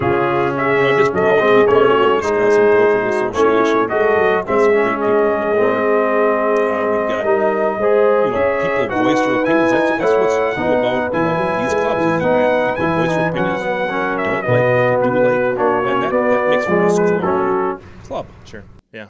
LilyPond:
<<
  \new Staff \with { instrumentName = "trumpet" } { \time 4/4 \tempo 4 = 108 gis'4 e''4 dis''4 cis''4 | c''2 cis''4 dis''4 | e''4 dis''2.~ | dis''2. e''4 |
fis''4 gis''4 fis''2 | gis''2 fis''4 gis''4 | fis''4. e''8 dis''4 b'4 | cis''4 d''4. b'8 a'4 | }
  \new Staff \with { instrumentName = "horn" } { \time 4/4 f'4 gis'4 a'8 gis'4 fis'8 | gis'4. fis'8 e'4 a'4 | gis'1~ | gis'4 ais'4 c''4 cis''4 |
b'2 cis''4 b'4~ | b'1~ | b'4 ais'4 fis'2~ | fis'2 gis'4 fis'4 | }
  \new Staff \with { instrumentName = "trombone" } { \time 4/4 cis'2~ cis'8 c'8 cis'4 | dis'2 cis'4 fis'4 | c'8 cis'4. c'2~ | c'4 dis'4 gis'2 |
fis'4 e'8 dis'8 e'4 dis'4 | e'2 dis'4 e'8 dis'8 | cis'8 b8 cis'4 b2 | d'8 cis'8 b4 gis4 cis'4 | }
  \new Staff \with { instrumentName = "tuba" } { \time 4/4 cis2 fis8 gis8 a4 | gis2 a4 gis8 fis8 | gis1~ | gis4 g4 gis4 cis'4 |
dis'4 e'4 a4 b4 | e8 fis8 gis8 e8 b4 e4 | fis2 b,4 b4 | ais4 b4 f4 fis4 | }
>>